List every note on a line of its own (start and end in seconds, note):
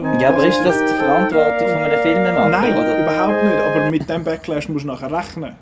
0.00 0.33 C4
0.00 0.34 D#4
0.00 0.65 C5
0.00 0.68 G#5
0.33 0.65 D4
0.33 0.66 F4
0.65 1.30 D#4
0.65 0.98 G4
0.65 0.98 A#4
0.65 1.31 G5
0.98 1.31 A4
0.98 1.31 C5
1.30 2.60 A#3
1.30 3.27 A#4
1.30 2.63 D5
1.30 2.62 F5
2.62 3.29 D#4
2.62 3.90 D#5
2.62 3.27 G5
3.27 3.90 G#3
3.27 3.90 C5
3.27 3.90 G#5